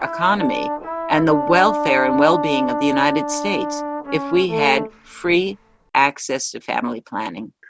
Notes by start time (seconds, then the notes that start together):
0.00 E4
0.37 D4
0.83 E4
1.26 D4
4.04 C#4
4.46 A3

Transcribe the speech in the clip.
economy and the welfare and well-being of the United States if we had free access to family planning.